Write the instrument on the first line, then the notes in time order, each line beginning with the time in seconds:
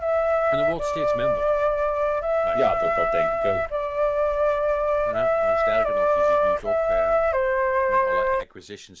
flute
0.00 E5
0.78 D5
2.21 E5
3.70 D5
5.13 E5
5.84 D5
6.64 E5
7.32 C5